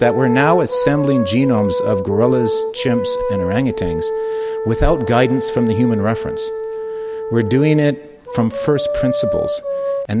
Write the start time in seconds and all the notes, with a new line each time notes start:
0.00 A4
0.68 B4
0.91 C#5
1.39 B4
2.07 A4
2.75 B4
3.65 A4
8.25 B4
8.49 C#5
8.74 D5
9.61 C#5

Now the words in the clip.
that we're now assembling genomes of gorillas, chimps, and orangutans without guidance from the human reference. We're doing it from first principles. And